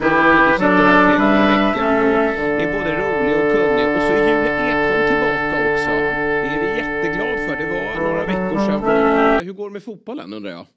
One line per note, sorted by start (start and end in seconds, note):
0.00 0.56 E3
0.00 0.58 E4
0.00 0.59 G4
0.00 0.59 B4
0.56 1.15 F#3
0.56 1.76 D4
0.56 1.17 A4
0.56 1.19 D5
1.17 1.73 G3
1.17 1.76 B4
1.17 2.36 E5
1.73 2.32 A3
1.73 2.33 C#4
1.73 9.12 A4
2.33 7.93 D3
2.33 8.80 D4
2.33 8.82 F#5
7.93 8.23 E3
8.26 8.53 F#3
8.53 8.80 G3
8.80 9.39 A3
8.80 9.40 C#4
8.80 9.40 E5
9.14 9.40 G4